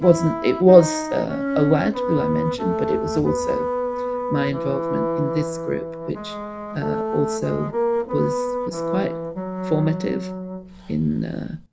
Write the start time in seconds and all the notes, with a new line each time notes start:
0.00 E4
0.65 D#4
1.27 C#4
1.92 B3
2.57 A3
3.23 B3
4.51 E3
6.13 G#3
6.79 A3
7.40 G#3
7.71 A#3
8.07 B3
8.70 E3
9.34 F#3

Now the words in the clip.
wasn't, it was uh, OWAAD, who I mentioned, but it was also my involvement in this group, which uh, also was was quite formative in uh,